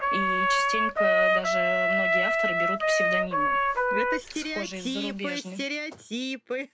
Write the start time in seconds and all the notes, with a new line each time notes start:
0.00 C#5
0.96 D#5
1.43 E5
2.79 D#5
3.31 C#5
3.75 B4